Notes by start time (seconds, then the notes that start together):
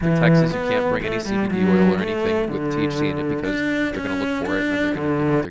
0.01 E3
0.50 B3
1.02 A3
1.25 G3
1.50 F#3
1.99 A3
2.48 D3
3.44 D4
3.96 C#4
4.46 D4
4.95 D3